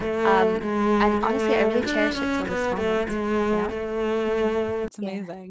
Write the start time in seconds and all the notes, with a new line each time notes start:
0.00 A3
0.61 G#3
1.21 A3
1.85 D4
2.14 C#4
2.47 B3
2.76 A3
3.09 G#3
3.69 A3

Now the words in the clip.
Um and honestly I really cherish it till this moment, you know? Mm-hmm. It's amazing.